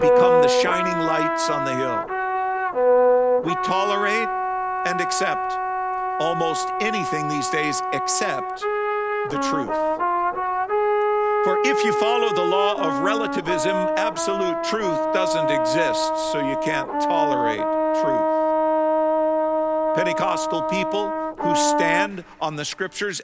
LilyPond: \new Staff \with { instrumentName = "trombone" } { \time 4/4 \tempo 4 = 87 b4 e'2 fis'4 | b4 fis'2.~ | fis'1~ | fis'8 gis'4 cis'8 dis'8 f'8 fis'8 gis'8~ |
gis'2~ gis'8 cis'4 dis'8~ | dis'8 e'4 dis'2~ dis'8~ | dis'8 d'4 dis'2~ dis'8~ | dis'2. d'4 | }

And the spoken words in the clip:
become the shining lights on the hill. We tolerate and accept almost anything these days except the truth. For if you follow the law of relativism, absolute truth doesn't exist, so you can't tolerate truth. Pentecostal people who stand on the scriptures